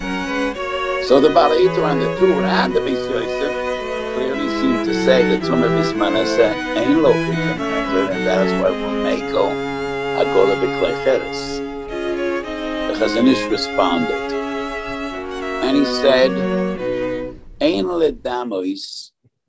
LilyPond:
<<
  \new Staff \with { instrumentName = "violin" } { \time 4/4 \tempo 4 = 111 fis''4 cis''4 dis''4 cis''4~ | cis''4 dis''2. | e''4 fis''4 e''4 fis''4~ | fis''4 gis''8 fis''8 e''4 fis''8 e''8 |
dis''4 f''2.~ | f''2 dis''8 cis''8 dis''4 | fis''8 gis''8 f''4. e''4.~ | e''16 fis''16 e''8 dis''4 cis''4 b'4 | }
  \new Staff \with { instrumentName = "violin" } { \time 4/4 ais'8 b'8 cis''4 b'2 | ais'4 b'2.~ | b'4 a'4 g'4 c''4 | b'2 cis''8 b'8 a'4 |
gis'1~ | gis'1 | c''4 gis'2. | fis'1 | }
  \new Staff \with { instrumentName = "viola" } { \time 4/4 cis'4 fis'2 gis'4 | fis'1 | e'4. dis'8 e'2 | dis'4 e'8 dis'8 cis'4 dis'8 cis'8 |
c'4 cis'2.~ | cis'2 f'4 dis'4~ | dis'4 cis'2.~ | cis'4 b4 ais4 dis'4 | }
  \new Staff \with { instrumentName = "cello" } { \time 4/4 fis8 gis8 ais4 b4 e4 | fis4 b,4 b4 a4 | gis4 fis4 e4 a4 | b4 e4 a8 gis8 fis4 |
gis4 cis2.~ | cis2 cis'4 c'4 | gis4 cis'2. | ais4 b4 fis4 b,4 | }
>>